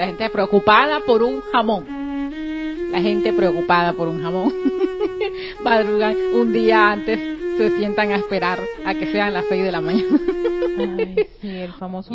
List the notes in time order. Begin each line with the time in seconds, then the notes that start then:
0.00 G#4
1.87 C#4
2.31 D#4
2.76 F4
3.69 F#4
5.55 G#4
6.00 F#4
6.46 F4
6.91 D#4
7.39 F4
7.84 G#4
8.33 A#4
8.78 D#4
9.22 G#4
9.70 F#4
10.16 F4